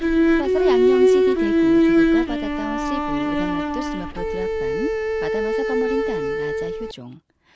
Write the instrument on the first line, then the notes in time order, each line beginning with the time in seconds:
viola
0.00 E4
0.43 F#4
1.35 E4
2.27 D4
4.16 A4